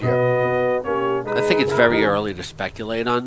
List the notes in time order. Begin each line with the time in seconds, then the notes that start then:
0.00 B2 B3 F#4 D#5
0.42 B3
0.83 A#3 C#4 G4 C#5
1.23 G#3 D#4 G#4 B4
1.65 C#3 E4 A#4
1.87 D#3 D#4 G4
2.01 C#4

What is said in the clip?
year? I think it's very early to speculate on